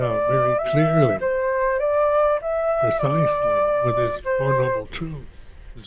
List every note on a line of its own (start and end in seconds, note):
0.00 0.58 D5
0.58 1.18 E5
1.20 1.79 C5
1.79 2.39 D5
2.41 2.98 E5
2.98 4.18 D5
4.24 4.84 C5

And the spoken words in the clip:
out very clearly, precisely, with his Four Noble Truths, his